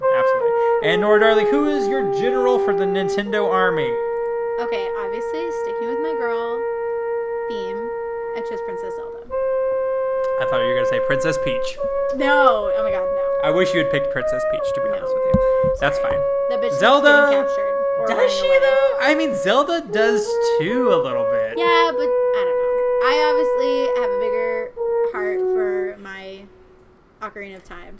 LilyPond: \new Staff \with { instrumentName = "horn" } { \time 4/4 \tempo 4 = 74 c''8 ais'8 gis'4 g'2 | ais'1~ | ais'2.~ ais'8 c''8~ | c''2~ c''8 cis''8 c''8 cis''8~ |
cis''4. dis''8 cis''8 c''4 cis''8~ | cis''1~ | cis''8 gis'8 ais'8 b'8 cis''8 ais'8 b'4~ | b'2~ b'8 ais'8 fis'4 | }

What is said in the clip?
Absolutely. And Nora, darling, who is your general for the Nintendo Army? Okay, obviously sticking with my girl theme, I chose Princess Zelda. I thought you were gonna say Princess Peach. No, oh my god, no. I wish you had picked Princess Peach. To be No. honest with you, that's Sorry. fine. That bitch Zelda- captured. Does she away. though? I mean, Zelda does too a little bit. Yeah, but I don't know. I obviously have a bigger heart for my Ocarina of Time.